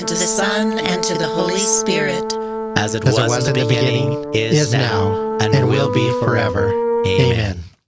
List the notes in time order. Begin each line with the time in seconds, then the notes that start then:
0.00 A3
3.17 D3
4.87 A3
5.70 B3
6.54 A#3